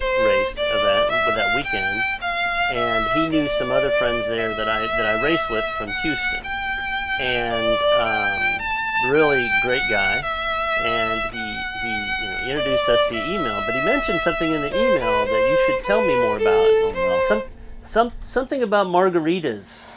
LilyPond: \new Staff \with { instrumentName = "violin" } { \time 4/4 \tempo 4 = 110 c''4 d''4 e''8 f''8 g''4 | f''4 e''4 d''2 | e''2~ e''8. fis''4 g''16~ | g''4.~ g''16 d''4 g''4 a''16~ |
a''8. g''4 fis''4 e''4~ e''16~ | e''8. fis''2~ fis''16 d''4 | e''2. c''8 b'8 | c''4 b'4 a'4 c''4 | }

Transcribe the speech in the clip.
race event with that weekend, and he knew some other friends there that I that I race with from Houston, and um, really great guy. And he he you know introduced us via email, but he mentioned something in the email that you should tell me more about. Oh, no. Some some something about margaritas.